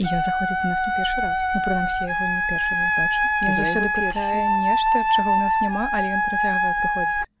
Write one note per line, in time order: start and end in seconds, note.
0.03 2.06 F#5
2.06 4.13 G#5
4.14 5.69 A5
5.69 7.24 G#5